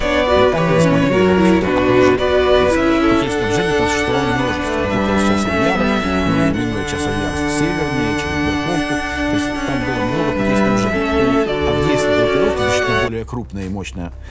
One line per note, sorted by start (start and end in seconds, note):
0.00 0.53 B3
0.00 0.26 D4
0.00 0.26 C#5
0.00 0.54 D5
0.26 0.54 F#4
0.26 1.09 B4
0.53 1.07 E3
0.53 0.82 G4
0.53 1.63 C#5
0.82 1.09 C#4
1.09 1.63 F#3
1.09 1.36 F#4
1.09 1.62 A#4
1.36 1.64 E4
1.62 2.19 B2
1.62 2.17 D4
1.62 2.16 F#4
1.62 2.17 B4
2.17 2.73 B3
2.17 2.70 F#4
2.17 3.00 B4
2.17 2.72 D5
2.70 3.26 C#4
2.70 3.24 E4
2.70 3.26 E5
3.01 4.38 A4
3.26 4.08 D4
3.26 5.45 D4
3.26 4.89 F#5
4.09 4.36 C#4
4.36 4.63 B3
4.36 5.46 B4
4.64 4.89 A3
4.89 5.43 G3
4.89 6.53 E5
5.46 5.75 A3
5.46 5.74 C#4
5.46 9.82 A4
5.74 6.02 G3
5.74 6.01 B3
6.02 6.25 F#3
6.02 6.55 C#4
6.25 6.53 E3
6.53 8.74 D3
6.53 10.91 D4
6.53 10.35 F#5
8.76 9.55 D4
9.55 9.81 C#4
9.81 10.08 B3
9.81 10.91 B4
10.09 10.35 A3
10.35 10.89 G3
10.35 11.46 E5
10.92 11.46 A3
10.92 11.45 C#4
10.92 12.55 A4
11.45 12.00 D3
11.45 13.08 F#4
11.45 12.55 D5
12.00 12.27 D4
12.27 12.54 C#4
12.54 12.81 B3
12.54 12.83 D5
12.54 13.08 F#5
12.82 13.08 A3
12.82 13.08 C#5